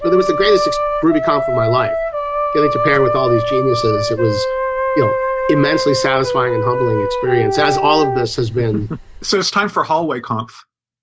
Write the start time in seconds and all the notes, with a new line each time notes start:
0.00 D5
1.08 E5
2.12 D5
4.17 C5
6.23 B4
7.25 G4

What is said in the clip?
But it was the greatest ex- RubyConf of my life getting to pair with all these geniuses, it was, you know, immensely satisfying and humbling experience, as all of this has been. So it's time for hallway conf.